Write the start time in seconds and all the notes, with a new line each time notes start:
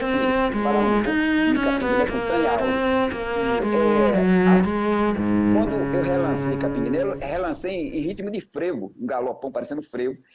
0.00 C4
0.53 G#3
1.05 D#4
1.55 C#4
1.80 B3
2.08 A#3
2.59 C4
3.12 A#3
3.62 G#3
4.13 F#3
4.64 G#3
5.17 G#2
5.65 C#3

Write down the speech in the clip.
Sim, Sim. falar um pouco de Capinguiné com Tânia Alves. É, as, quando eu relancei Capinguiné, relancei em, em ritmo de frevo, um galopão parecendo frevo.